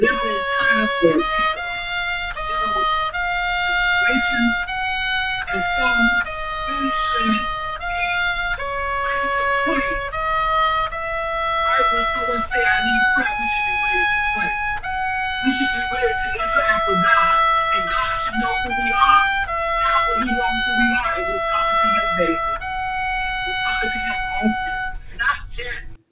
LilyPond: \new Staff \with { instrumentName = "oboe" } { \time 4/4 \tempo 4 = 77 cis''4. dis''8 f''4 dis''4 | f''2 fis''4 f''4 | dis''2 f''4 cis''4~ | cis''4 dis''4 e''2 |
fis''4 gis''2 fis''4~ | fis''4 e''2~ e''8 fis''8 | g''4 e''4 fis''4 e''4~ | e''4 fis''2. | }